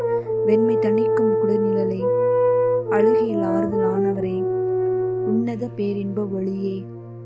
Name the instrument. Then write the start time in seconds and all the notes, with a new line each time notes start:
horn
0.00 A#4
0.25 A4
1.98 B4
2.85 A4
3.28 E4
3.71 A4
3.93 G4
4.17 F#4